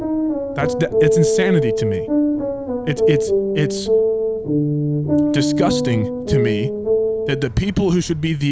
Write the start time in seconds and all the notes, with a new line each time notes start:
0.00 D#4
0.29 C#4
0.59 B3
0.90 A3
2.07 D4
2.38 C#4
2.67 B3
2.97 A3
3.26 G3
3.85 A3
4.45 D3
5.08 D4
5.66 B3
6.25 G#3
6.84 A3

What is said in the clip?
That's it's insanity to me. It's it's it's disgusting to me that the people who should be the